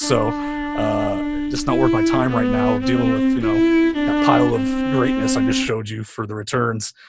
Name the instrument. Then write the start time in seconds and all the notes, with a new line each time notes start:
viola
0.01 D4
1.69 E4
2.29 B3
2.81 C4
3.42 E4
3.94 D4
4.54 C4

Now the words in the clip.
So uh, just not worth my time right now dealing with you know that pile of greatness I just showed you for the returns